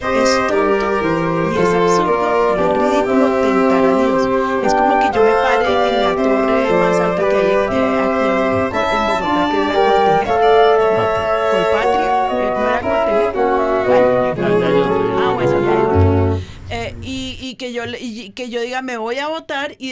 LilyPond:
<<
  \new Staff \with { instrumentName = "flute" } { \time 4/4 \tempo 4 = 117 dis''4 d''4 c''2 | d''2 e''2 | c''4 g''4 f''2 | e''4 d''2 e''4~ |
e''4 a''2 g''4 | f''4 e''2 fis''4 | dis''4 e''4 fis''8 e''8 dis''4 | cis''8 b'8 a'4 gis'8 fis'4. | }
  \new Staff \with { instrumentName = "violin" } { \time 4/4 c''4 ais'2 a'4 | ais'4 g'2.~ | g'2 c''4 d''4 | c''2 b'4 c''4~ |
c''4 e''4 d''2 | cis''16 d''8. cis''2.~ | cis''8 b'8 ais'8 gis'8 fis'2 | gis'4. fis'8 f'4 cis'4 | }
  \new Staff \with { instrumentName = "trombone" } { \time 4/4 g'2. f'4~ | f'4 d'4 c'2~ | c'4 d'4 a'4 g'4~ | g'4 a'4 g'2~ |
g'4 e'4 f'8 g'8 ais'4 | a'2. fis'4~ | fis'4 e'4 cis'4 b4 | gis8 cis'4. b8 a4. | }
  \new Staff \with { instrumentName = "tuba" } { \time 4/4 c'4 g4 e4 f4 | ais4 b4 c'2~ | c'4 b4 a4 b4 | c'4 f4 g4 c'4~ |
c'4 cis'4 d'4 g4 | a2. ais4 | b4 cis'4 ais4 b4 | f4 fis4 cis4 fis,4 | }
>>